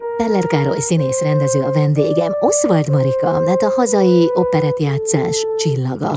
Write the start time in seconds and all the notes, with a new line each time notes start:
0.00 A#4
0.95 C5
1.95 D5
2.88 C5
3.84 B4
4.83 A4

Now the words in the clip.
Peller Károly színész rendező a vendégem, Oswald Marika, hát a hazai operetjátszás csillaga.